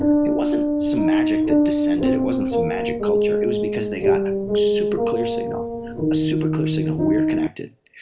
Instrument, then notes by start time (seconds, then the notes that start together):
tuba
0.00 D4
0.96 D#4
1.48 D4
2.01 C4
2.51 A#3
2.99 G#3
4.02 G3
4.48 G#3
4.96 A#3
5.98 D#3
6.98 D#4